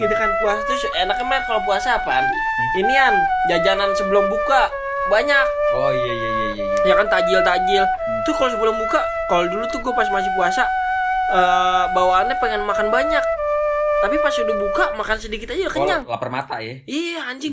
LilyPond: \new Staff \with { instrumentName = "flute" } { \time 4/4 \tempo 4 = 128 e''4 cis''4 fis''2~ | fis''8 g''8 a''4 g''4 fis''8 e''8 | d''2 cis''4 d''4~ | d''4 cis''4 d''4 e''4 |
fis''4 e''2.~ | e''4 fis''2.~ | fis''2. e''4~ | e''8 d''2.~ d''8 | }